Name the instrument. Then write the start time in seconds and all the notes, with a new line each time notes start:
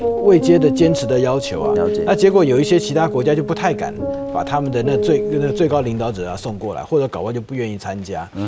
tuba
0.00 A#3
0.40 C4
0.80 C#4
1.58 G#3
3.99 C#4
4.83 G#3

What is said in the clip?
未接的坚持的要求啊，了解。那结果有一些其他国家就不太敢。把他们的那最那个最高领导者啊送过来，或者搞完就不愿意参加，